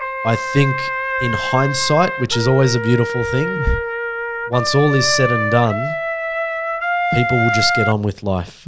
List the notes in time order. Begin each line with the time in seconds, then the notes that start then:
0.00 C5
2.31 A#4
4.52 D5
5.68 E5
6.80 F5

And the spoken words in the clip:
I think in hindsight, which is always a beautiful thing, once all is said and done, people will just get on with life.